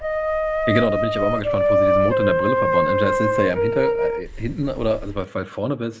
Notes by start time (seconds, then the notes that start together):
0.00 D#5
1.43 D5
2.10 C5
3.54 A#4